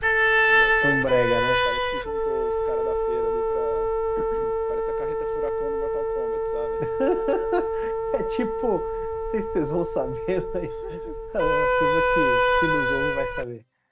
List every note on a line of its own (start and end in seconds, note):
0.02 1.05 A4
1.07 2.05 B4
2.05 11.36 A4
11.38 13.43 B4